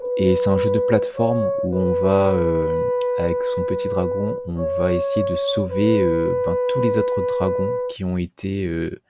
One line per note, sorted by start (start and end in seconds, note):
0.00 1.14 B4
1.14 1.71 C#5
1.71 4.55 B4
4.55 5.69 C#5
5.69 7.96 B4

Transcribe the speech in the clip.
et c'est un jeu de plateforme où on va, euh, avec son petit dragon, on va essayer de sauver euh, ben, tous les autres dragons qui ont été